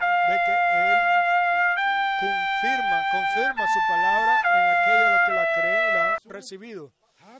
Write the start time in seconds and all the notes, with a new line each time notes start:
0.00 F5
1.76 G5
3.56 A5
4.44 F5
5.29 E5